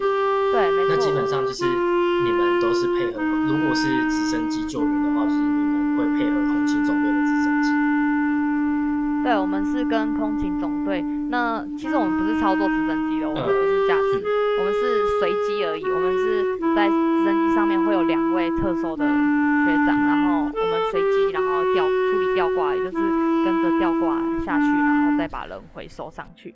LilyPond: \new Staff \with { instrumentName = "clarinet" } { \time 4/4 \tempo 4 = 76 g'2 f'2 | dis'2 d'2~ | d'1~ | d'2. dis'4~ |
dis'4 g'4 gis'2 | fis'4 e'2. | d'2 a'8 g'8 fis'4~ | fis'4 e'2 d'4 | }